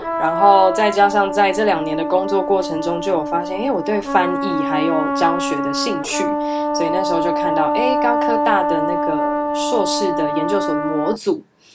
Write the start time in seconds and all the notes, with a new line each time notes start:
0.00 E4
0.99 D4
4.04 C#4
6.07 D4